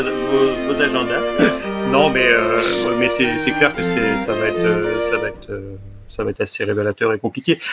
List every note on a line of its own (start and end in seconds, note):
0.00 0.55 C4
0.00 0.55 D#4
0.00 0.53 G4
0.00 1.05 D#5
0.53 1.08 A3
0.53 1.08 C4
0.53 1.60 F4
1.05 1.35 A#3
1.05 1.34 A#3
1.05 1.58 D5
1.34 1.60 A3
1.34 1.62 C4
1.59 2.15 G3
1.59 2.14 G4
1.59 2.14 A#4
1.59 2.66 D#5
2.14 2.68 A3
2.14 3.19 F4
2.14 2.67 C5
2.67 3.19 A#3
2.67 3.74 A#4
2.67 3.21 D5
3.19 3.73 D#3
3.19 3.45 D#4
3.19 3.74 G5
3.47 3.73 D4
3.74 3.96 F3
3.74 4.26 C4
3.74 4.01 A4
3.74 4.27 F5
3.96 4.23 G3
3.96 4.26 A#4
4.26 4.54 A3
4.26 5.33 F4
4.26 4.53 C5
4.26 4.81 D#5
4.53 4.81 F3
4.53 4.79 A4
4.81 5.34 A#3
4.81 5.36 A#4
4.81 5.35 D5